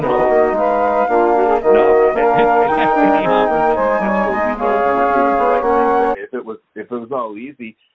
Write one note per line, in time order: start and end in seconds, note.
0.00 0.27 B3
0.00 1.08 D#4
0.00 0.56 F#4
0.00 0.55 D#5
0.29 0.52 A#3
0.52 1.06 G#3
0.52 1.09 B4
0.52 1.61 F5
1.08 1.62 A#3
1.08 1.61 D4
1.08 1.34 F4
1.34 1.46 F#4
1.46 1.59 G#4
1.61 2.13 D#3
1.61 2.14 A#3
1.61 2.15 F#4
1.61 2.15 D#5
2.13 2.67 A#3
2.13 2.68 D4
2.13 3.23 A#4
2.13 2.67 F5
2.67 2.95 D#4
2.67 4.58 D#4
2.67 3.21 G5
2.95 3.21 D4
3.23 3.48 C4
3.23 3.48 G#4
3.23 3.46 G#5
3.46 3.75 A#3
3.46 3.74 A#4
3.46 3.73 G5
3.74 3.99 G#3
3.74 4.01 C5
3.74 4.55 G#5
3.99 4.26 G3
3.99 4.31 C#5
4.30 4.83 G#3
4.30 4.57 D#5
4.57 5.63 G#4
4.57 6.15 C#5
4.57 5.61 F5
4.83 5.08 C#3
5.08 5.35 C#4
5.38 5.61 B3
5.61 6.15 A#3
5.61 6.15 C#4
5.61 6.14 F#5